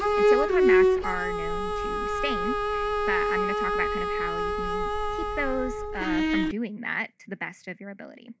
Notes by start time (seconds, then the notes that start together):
0.00 G#4
0.49 F#4
1.03 G#4
6.00 D#4